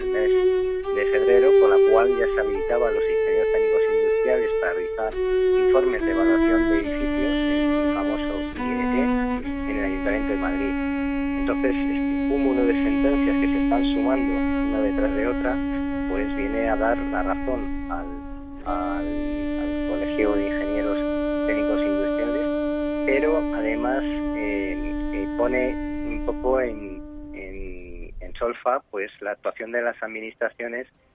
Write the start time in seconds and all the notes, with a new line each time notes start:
0.00 F#4
0.83 G4
2.54 A4
5.12 F#4
6.00 E4
6.83 D4
8.57 B3
9.43 C#4
18.66 D4